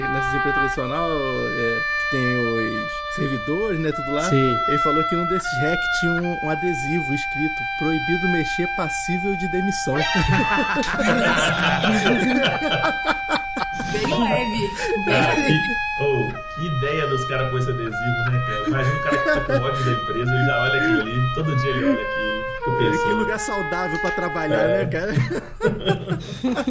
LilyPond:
\new Staff \with { instrumentName = "oboe" } { \time 4/4 \tempo 4 = 77 g'4 d''2.~ | d''4 e''2 f''4 | g''1~ | g''4 a''4 f''4 g''4~ |
g''2 ais''4 gis''4~ | gis''4 dis''2 f''8 dis''8 | cis''4 dis''4 f''4 dis''8 cis''8 | c''4 ais'4 gis'2 | }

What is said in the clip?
Nessas empresas tradicionais, é, que tem os servidores, né? Tudo lá. Sim. Ele falou que um desses hacks tinha um, um adesivo escrito: proibido mexer passível de demissão. Bem leve. Bem ah, leve. oh, que ideia dos caras com esse adesivo, né, cara? Imagina o cara que tá com ódio da empresa, ele já olha aquilo ali, todo dia ele olha aquilo, fica é, pensando. Que lugar saudável pra trabalhar, é. né, cara?